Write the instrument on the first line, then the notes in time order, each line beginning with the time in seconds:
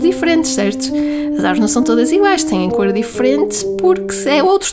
tuba
0.00 C4
0.88 D4
1.77 D#4
2.67 A#3
3.13 G#3
3.59 G3